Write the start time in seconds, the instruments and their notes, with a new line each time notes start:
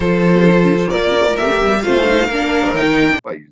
0.00 cello F3, viola F4, violin A4 C5
0.88 cello A#3, violin A#4 D5
1.37 cello A3, viola G4, violin E5
1.63 cello G3
1.82 cello A3, viola F4, violin C5 F5
2.06 viola D#4
2.26 cello A#3, violin A#4
2.32 viola D4
2.73 cello D#3, viola D#4, violin G5
3.12 viola D4